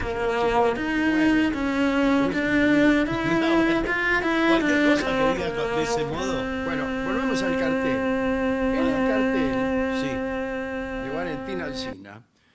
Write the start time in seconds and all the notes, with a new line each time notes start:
0.01 A#3
0.76 D#4
1.53 C#4
2.33 D4
3.06 E4
3.86 F4
4.22 E4
4.60 D4
5.00 C4
5.36 A#3
6.17 C4